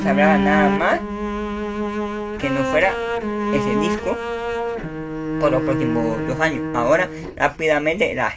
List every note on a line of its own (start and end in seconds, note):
0.00 0.80 G3
0.80 2.40 G#3
2.41 2.81 C4
2.81 3.21 A#3
3.21 3.98 G#3
3.98 4.78 A#3
4.83 7.23 D#3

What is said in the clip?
se hablaba nada más que no fuera ese disco por los próximos dos años. Ahora rápidamente la